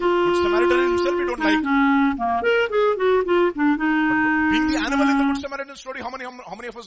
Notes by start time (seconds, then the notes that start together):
0.00 F4
1.37 D#4
1.62 C#4
2.16 A#3
2.42 A#4
2.69 G#4
2.96 F#4
3.24 F4
3.55 D4
3.76 D#4
4.85 C#4